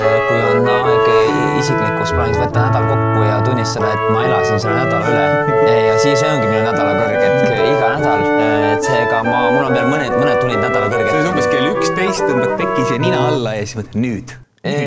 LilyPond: <<
  \new Staff \with { instrumentName = "trumpet" } { \time 4/4 \tempo 4 = 143 e''4. dis''8 cis''4 b'4~ | b'2 a'2~ | a'4 cis''4 dis''4 e''4 | fis''4 e''2. |
fis''4 g''2 fis''4~ | fis''8 g''8 a''4 g''4 fis''4 | d''4 e''4 fis''4 d''4 | cis''4 b'4 cis''4 b'4 | }
  \new Staff \with { instrumentName = "horn" } { \time 4/4 cis''4 b'4 a'2~ | a'4 gis'4 e'2~ | e'4 a'2 b'8 cis''8 | d''4 cis''2. |
d''2 cis''4 a'4~ | a'2 b'4 cis''4 | b'4 ais'8 b'8 cis''4 b'4~ | b'8 ais'8 b'4 ais'4 fis'4 | }
  \new Staff \with { instrumentName = "trombone" } { \time 4/4 gis'4. fis'8 e'4 fis'4 | e'4. d'8 cis'2~ | cis'4 e'4 fis'4 g'4 | a'1~ |
a'4 b'4 e'4 d'4~ | d'4 e'4 d'4 cis'4 | fis'4 g'4 fis'2 | g'8 fis'16 e'16 d'16 cis'16 e'16 dis'16 e'4 dis'4 | }
  \new Staff \with { instrumentName = "tuba" } { \time 4/4 cis'4 gis4 a4 d4 | e4 e,4 a,2~ | a,4 a4 fis4 e4 | d4 a2. |
d'8 cis'8 b4 a4 d'4~ | d'4 cis'4 b4 ais4 | b4 cis'8 b8 ais4 b4 | e8 fis8 g4 fis4 b,4 | }
>>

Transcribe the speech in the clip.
kui on aeg isiklikus plaanis võtta nädal kokku ja tunnistada, et ma elasin selle nädala üle. ja siis see ongi minu nädala kõrghetk iga nädal. et seega ma, mul on veel mõned, mõned tunnid nädala kõrghetk. see on umbes kell üksteist, tõmbad tekis ja nina alla ja siis mõtled nüüd.